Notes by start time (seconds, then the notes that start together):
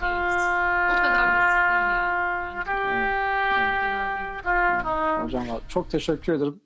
0.00 F4
2.66 G4
4.44 F4
4.82 D#4